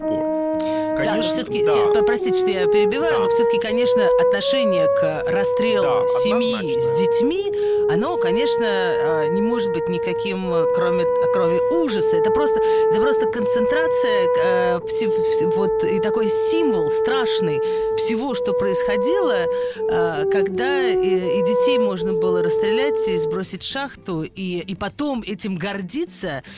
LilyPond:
\new Staff \with { instrumentName = "horn" } { \time 4/4 \tempo 4 = 82 dis'2 gis'4 fis'8 gis'8 | ais'4 b'4 cis''4 b'4~ | b'4 ais'4 gis'4 ais'4~ | ais'2~ ais'16 b'4.~ b'16~ |
b'16 a'2 b'4.~ b'16~ | b'16 a'2.~ a'8.~ | a'4 b'2 a'8 g'8 | fis'4 b'4 a'2 | }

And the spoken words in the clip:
пор. Конечно, да, но все-таки, да. простите, что я перебиваю, да. но все-таки, конечно, отношение к расстрелу да, семьи однозначно. с детьми, оно, конечно, а, не может быть никаким, кроме, кроме ужаса. Это просто, это просто концентрация, э, вот и такой символ страшный всего, что происходило, когда и детей можно было расстрелять и сбросить в шахту, и, и потом этим гордиться,